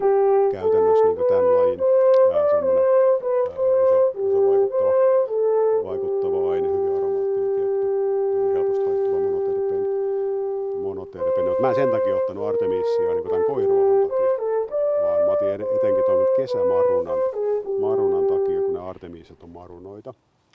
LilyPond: \new Staff \with { instrumentName = "horn" } { \time 4/4 \tempo 4 = 102 g'4 a'4 b'4 c''4 | d''8 c''4 b'8 c''4 g'4 | c''4 a'4 g'2~ | g'1~ |
g'2. c''4~ | c''4 ais'4. a'8 g'4 | c''8 a'8 d''4. c''4. | b'4 c''8 gis'8 g'2 | }